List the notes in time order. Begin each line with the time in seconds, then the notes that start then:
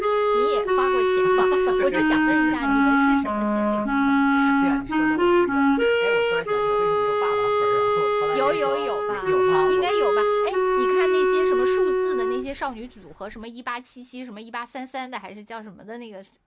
0.00 G#4
0.65 F#4
1.91 D#4
2.59 C#4
3.23 G#3
3.85 C#4
4.89 D#4
5.17 F4
5.47 C#4
5.78 A#4
6.45 G#4
9.22 F#4
9.85 G#4
10.50 F#4